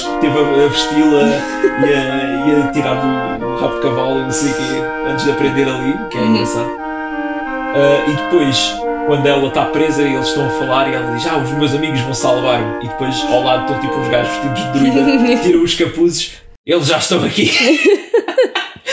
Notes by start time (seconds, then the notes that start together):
0.00 D4 F4 A#4 F5
0.69 D#4 F#5
1.36 C4 G#4 G#5
2.06 C#4 F5
2.38 A#4
2.72 A3 C4 C5
3.39 A#3 F4 A#4 D5
4.07 D#3 D#4 G5
6.09 D4 F4 A#5
6.76 D#4 G5
7.10 D4
7.44 C4 C5
7.79 A#3
8.12 G#3 F5
8.77 A#3 D4 A#4
9.46 D#3 D#4 G5
11.50 D#4
12.16 D4 F4 G#5
12.82 D#4 G5
13.16 D4
13.51 C4 C5
13.85 A#3
14.16 G#3 F5
14.86 A#3 D4 A#4
15.19 G#4